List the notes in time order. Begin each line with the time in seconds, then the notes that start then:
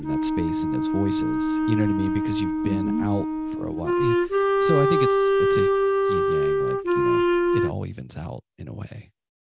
0.00 D#4
3.83 F4
4.29 G4
6.84 F4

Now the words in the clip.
and that space and those voices. You know what i mean? Because you've been mm-hmm. out for a while. So i think it's it's a yin yang like you know it all evens out in a way